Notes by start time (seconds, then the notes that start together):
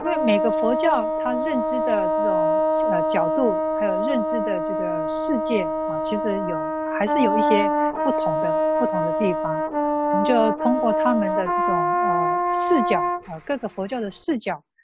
0.00 D#4
7.05 D4
7.96 D#4
9.71 D4
10.57 D#4
11.45 F4